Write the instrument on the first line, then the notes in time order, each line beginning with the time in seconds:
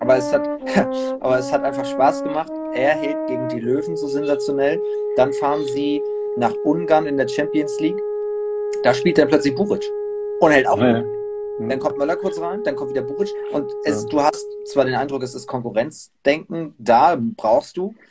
horn
0.00 D4
0.59 C4
1.20 C#4
2.40 D#4
3.62 G#4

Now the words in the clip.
Aber es hat, aber es hat einfach Spaß gemacht. er hält gegen die Löwen so sensationell. Dann fahren sie nach Ungarn in der Champions League. Da spielt dann plötzlich Buric und hält auch. Ja, ja. Dann kommt Möller kurz rein, dann kommt wieder Buric. Und es, Ja. du hast zwar den Eindruck, es ist Konkurrenzdenken, da brauchst du,